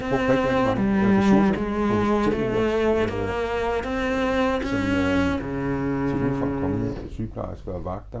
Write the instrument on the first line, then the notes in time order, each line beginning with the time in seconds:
cello
0.00 C4
0.76 G3
1.56 G#3
2.31 A3
3.08 A#3
3.84 C4
4.63 C#4
5.41 C#3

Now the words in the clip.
brugte rigtig, rigtig mange øh, ressourcer på hospitalet her, øh, øh, som øh, til udefra kommende sygeplejersker og vagter